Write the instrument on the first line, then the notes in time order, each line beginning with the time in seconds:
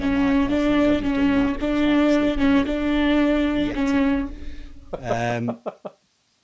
viola
0.00 C#4
0.49 D4
1.02 C#4
1.60 D4
2.38 C#4
2.65 D4
3.74 C#4